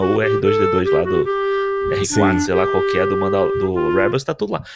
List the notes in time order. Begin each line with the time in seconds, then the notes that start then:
0.00 F#4
0.21 G4
0.41 A4
0.83 G4
1.03 F#4
1.24 G4
2.08 D4
2.49 G4
3.72 F4